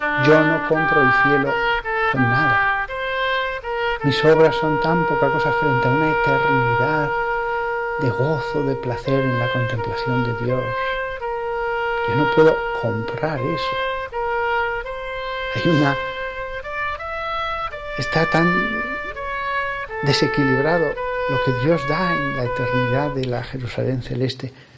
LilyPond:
\new Staff \with { instrumentName = "oboe" } { \time 4/4 \tempo 4 = 83 d'4 g'4 ais'8 a'8 g'4 | c''4 ais'8 a'8 ais'2~ | ais'1~ | ais'8 c''4 ais'4 c''4 ais'8~ |
ais'2~ ais'8 c''4 ais'8~ | ais'8 c''2~ c''8 d''8 e''8~ | e''8 d''2 cis''4 a'8~ | a'4 b'4 cis''4 b'4 | }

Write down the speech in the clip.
Yo no compro el cielo con nada. Mis obras son tan poca cosa frente a una eternidad de gozo, de placer en la contemplación de Dios. Yo no puedo comprar eso. Hay una... Está tan desequilibrado lo que Dios da en la eternidad de la Jerusalén celeste